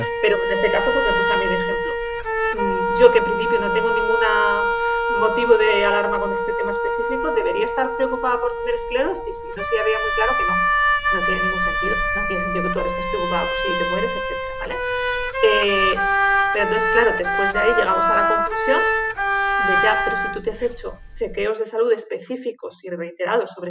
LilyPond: \new Staff \with { instrumentName = "oboe" } { \time 4/4 \tempo 4 = 94 ais'2.~ ais'8 a'8 | ais'1~ | ais'1~ | ais'2. d''4~ |
d''1 | c''2. b'4 | c''8 d''8 g'4 a'4 g'8 f'8 | e'4 a'4 g'2 | }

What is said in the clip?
Pero en este caso pues me puse a mí de ejemplo. Mm, yo que en principio no tengo ningún motivo de alarma con este tema específico, debería estar preocupada por tener esclerosis. Y entonces ella veía muy claro que no, no tiene ningún sentido. No tiene sentido que tú ahora estés preocupada por si te mueres, etcétera, ¿vale? Eh, pero entonces, claro, después de ahí llegamos a la conclusión de ya, pero si tú te has hecho chequeos de salud específicos y reiterados sobre